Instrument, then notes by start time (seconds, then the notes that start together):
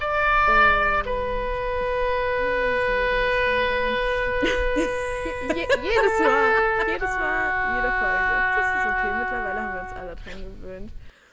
oboe
0.00 D5
1.05 B4
5.94 A4
6.99 F#4